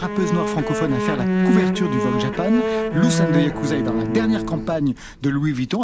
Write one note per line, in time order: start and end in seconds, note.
0.00 0.58 G#3
0.60 0.89 A3
0.89 1.18 G#3
1.18 1.74 F#3
1.74 2.32 G#3
2.36 2.91 A3
2.91 3.49 E3
3.53 4.69 A2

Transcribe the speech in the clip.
rappeuse noire francophone à faire la couverture du Vogue Japan. Lou de Yakuza est dans la dernière campagne de Louis Vuitton,